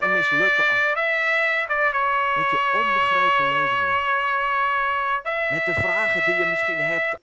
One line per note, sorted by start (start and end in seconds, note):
0.01 0.95 D5
0.95 1.67 E5
1.68 1.92 D5
1.92 5.25 C#5
5.25 7.17 E5